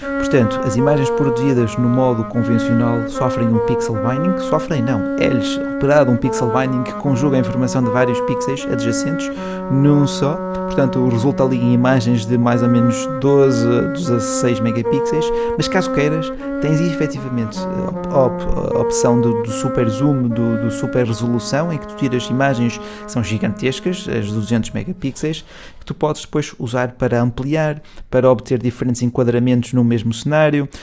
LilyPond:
\new Staff \with { instrumentName = "bassoon" } { \time 4/4 \tempo 4 = 77 cis'8 c'8 ais4 gis4 cis'4 | c'8 ais8 c'4 cis'2 | a8 gis8 fis4 b4 cis'4 | fis1 |
c'4 cis'4 c'4 ais4 | c'4 cis'4 gis8 fis8 f4 | ais4 c'4 cis'4 gis4~ | gis1 | }